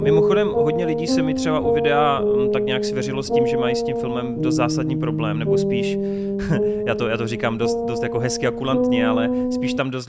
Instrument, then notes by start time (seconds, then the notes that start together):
tuba
0.00 G#3
0.53 A#3
1.07 C4
1.63 A#3
2.16 G#3
3.29 A#3
4.35 D#3
5.44 G3
6.52 G#3
7.60 A#3
8.71 B3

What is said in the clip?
Mimochodem, hodně lidí se mi třeba u videa um, tak nějak svěřilo s tím, že mají s tím filmem dost zásadní problém, nebo spíš, já, to, já to říkám dost, dost jako hezky a kulantně, ale spíš tam dost